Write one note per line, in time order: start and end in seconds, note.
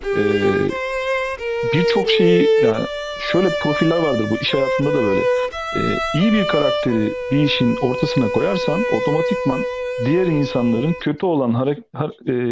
0.03 0.68 G4
0.68 1.37 C5
1.38 2.05 A#4
2.05 2.74 A4
2.74 4.46 D5
4.48 4.81 C5
4.81 5.50 B4
5.52 6.19 E5
6.19 6.87 D5
6.87 11.01 B4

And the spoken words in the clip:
e, birçok şeyi yani şöyle profiller vardır bu iş hayatında da böyle. E, iyi bir karakteri bir işin ortasına koyarsan otomatikman diğer insanların kötü olan hare, har, e,